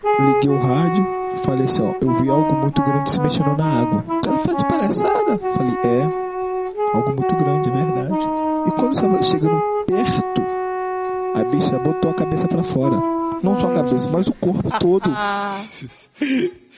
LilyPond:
\new Staff \with { instrumentName = "saxophone" } { \time 4/4 \tempo 4 = 134 gis'4 fis'2.~ | fis'8 e'8 dis'4 cis'4 b8 cis'8 | dis'4 e'8 dis'8 cis'4 gis'4 | fis'2. gis'4 |
fis'2 dis'2 | fis'4 gis'4 fis'2~ | fis'1~ | fis'8 e'4. b2 | }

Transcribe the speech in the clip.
liguei o rádio e falei assim, ó, eu vi algo muito grande se mexendo na água. O cara tá de palhaçada. Falei, é. Algo muito grande, é verdade. E quando estava chegando perto, a bicha botou a cabeça pra fora. Não só a cabeça, mas o corpo todo.